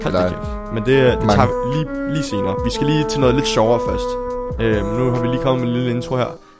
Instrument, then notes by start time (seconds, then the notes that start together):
bassoon
0.00 G#3
0.90 A3
1.42 B3
1.83 C#4
2.28 B3
2.71 A3
3.61 B3
4.56 E3